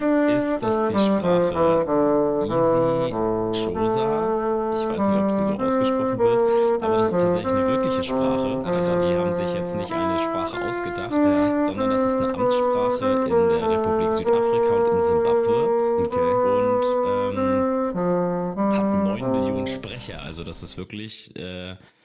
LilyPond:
\new Staff \with { instrumentName = "bassoon" } { \time 4/4 \tempo 4 = 97 d'4 a8 g8 f8 e8 d4 | e4 a,4 a2 | g4 c'4 ais4 a8 f8 | c'4 c4 f2 |
e'4 f'4 d'4 c'4 | b4 c'8 ais8 a4 ais4~ | ais2 b2 | c'4 f4 g4 c4 | }